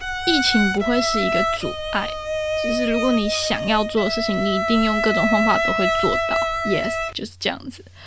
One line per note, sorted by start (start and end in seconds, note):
0.00 0.79 F#5
0.80 1.59 E5
1.60 3.96 D#5
3.96 7.12 E5